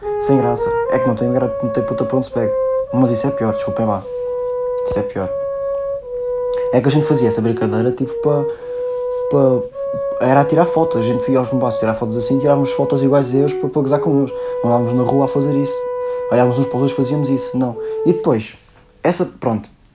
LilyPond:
\new Staff \with { instrumentName = "horn" } { \time 4/4 \tempo 4 = 105 gis'4 ais'8 c''8 cis''2 | c''4 cis''2 b'4~ | b'4 cis''4. b'4. | ais'4 fis'4 ais'4 b'4~ |
b'4 cis''4 b'2 | cis''4 b'2 fis'4 | gis'4 b'2.~ | b'2. a'4 | }